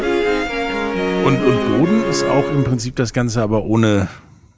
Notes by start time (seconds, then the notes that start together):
0.00 C#4 F4 G#4 F5
0.24 C4 D#4
0.46 A#3 C#4 A#4
0.72 G#3
0.94 F#3 D#5
1.37 G#3 C4 G#4
1.61 F#4
1.83 C#3 G#3 F4 C#5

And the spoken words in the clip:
Und, und Boden ist auch im Prinzip das Ganze, aber ohne